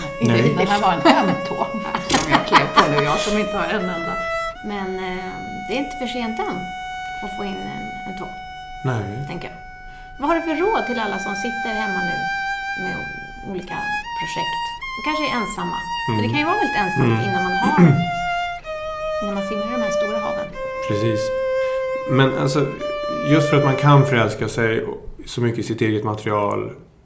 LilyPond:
\new Staff \with { instrumentName = "violin" } { \time 4/4 \tempo 4 = 79 cis''2. dis''4~ | dis''4 e''4 fis''2~ | fis''1~ | fis''4. g''2~ g''8~ |
g''2 gis''8 ais''4 c'''8~ | c'''8 ais''4 gis''4 g''4 f''8~ | f''8 dis''4 d''4. c''4~ | c''2 d''2 | }